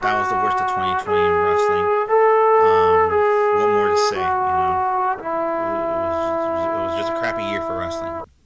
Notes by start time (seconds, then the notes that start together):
0.01 F#4
1.05 G#4
2.08 A4
3.10 G#4
4.14 F#4
5.18 E4